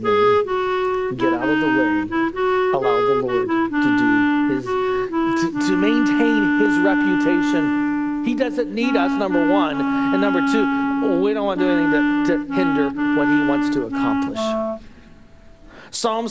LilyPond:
\new Staff \with { instrumentName = "clarinet" } { \time 4/4 \tempo 4 = 130 gis'4 fis'4. e'8 dis'4~ | dis'8 e'8 fis'4 gis'4 fis'8 e'8 | d'2 fis'4 e'4 | d'1~ |
d'2. cis'4 | d'4 cis'2.~ | cis'4 d'2 cis'4 | d'2 cis'4 a4 | }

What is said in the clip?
name. Get out of the way, allow the Lord to do his, to, to maintain his reputation. He doesn't need us, number one. And number two, we don't want to do anything to, to hinder what he wants to accomplish. Psalm